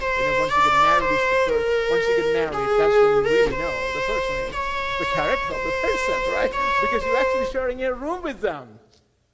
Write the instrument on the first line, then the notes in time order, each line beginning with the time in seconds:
viola
0.00 C5
0.49 D5
1.00 C5
1.49 A#4
2.52 G#4
3.25 A#4
3.51 C5
4.52 C#5
5.51 C5
6.52 C#5
7.01 C5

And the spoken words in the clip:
you know, once you get married, is the per- once you get married, that's when you really know the person is the character of the person, right? Because you're actually sharing a room with them.